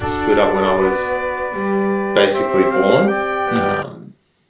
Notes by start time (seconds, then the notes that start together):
0.00 D4 F#4 A4 D5
0.76 B3 B4
1.53 G3 G4
2.31 C4 C5 E5
2.71 F5
3.07 D5 G5
3.45 B3